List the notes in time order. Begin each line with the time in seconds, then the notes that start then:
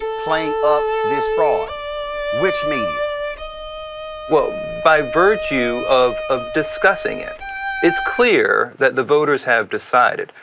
0.00 A4
1.67 D5
3.37 D#5
7.39 G5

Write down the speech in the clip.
playing up this fraud. Which media? Well, by virtue of, of discussing it, it's clear that the voters have decided.